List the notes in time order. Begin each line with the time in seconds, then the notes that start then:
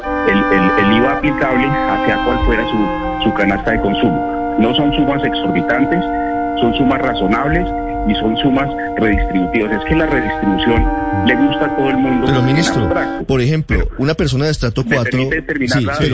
0.00 B3 D4 D5 G5
1.19 C4 D#4 C5 G#5
1.52 G5
2.42 F3 G#5
3.02 G5
3.62 A#3 D4 A#4 F5
9.61 D#4 G5
10.83 D4
12.01 C#4 E4